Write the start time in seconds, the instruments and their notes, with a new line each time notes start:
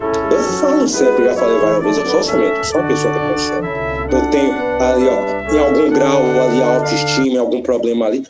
0.00 tuba A3, trombone C#4, horn E4, trumpet A4
0.22 tuba G#3
0.45 tuba F#3, horn F#4
0.92 tuba G#3, trombone B3, horn E4, trumpet B4
1.13 horn F#4
1.34 tuba F#3, trombone E4, horn G#4, trumpet C#5
1.61 tuba E3
1.80 tuba F#3, trombone A3, horn A4, trumpet D5
2.05 trombone B3
2.23 trombone C#4, trumpet E5
2.32 tuba A3
2.71 tuba D3, trombone F#4, trumpet D5
3.19 tuba D4
3.62 tuba C#4, trombone E4, trumpet E5
4.07 tuba D4, trombone D4, trumpet F#5
4.54 tuba B3, horn B4
4.99 tuba G3, trumpet E5
5.44 tuba A3, trombone C#4, horn A4
5.90 tuba D3, trombone D4, trumpet F#5
6.81 trumpet F5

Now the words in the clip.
eu falo sempre, já falei várias vezes, eu sou ciumento, eu sou uma pessoa que funciona. Eu tenho ali, ó, em algum grau ali a autoestima, algum problema ali.